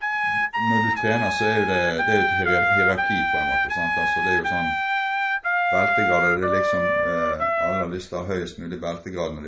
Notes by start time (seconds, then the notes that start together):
0.00 G#5
0.53 A#5
0.96 G#5
1.97 G5
2.45 F5
2.96 G5
3.69 G#5
4.43 G5
5.43 F5
6.42 D5
7.39 E5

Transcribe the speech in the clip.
Når du trener, så er jo det, det er et hierarki, på en måte. sant? Altså Det er jo sånn beltegrader det er liksom eh, Alle har lyst til å ha høyest mulig beltegrad når